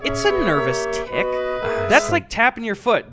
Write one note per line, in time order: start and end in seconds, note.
0.00 0.27 C#4
0.00 0.53 G#4
0.00 1.05 C#5
0.00 1.07 E5
0.27 0.53 B3
0.53 1.06 A#3
0.53 1.06 G4
1.05 1.61 B3
1.05 1.59 F#4
1.05 2.11 B4
1.05 1.61 D#5
1.59 1.87 A#3
1.59 2.12 G#4
1.59 2.13 E5
1.87 2.13 G#3